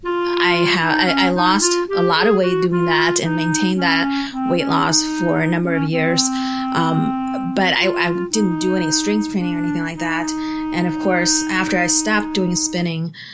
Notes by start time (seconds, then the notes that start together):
0.03 F4
0.81 D#4
1.06 C#4
1.33 D#4
1.59 F4
1.87 G4
2.15 G#4
2.40 F#4
2.69 F4
3.21 D#4
3.74 C#4
4.31 C4
4.57 C#4
4.83 D#4
5.62 C#4
5.90 C4
7.76 F4
8.30 D#4
9.36 D4
9.95 D#4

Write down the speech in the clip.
I have I, I, lost a lot of weight doing that and maintained that weight loss for a number of years. Um, but I, I, didn't do any strength training or anything like that. And of course, after I stopped doing spinning,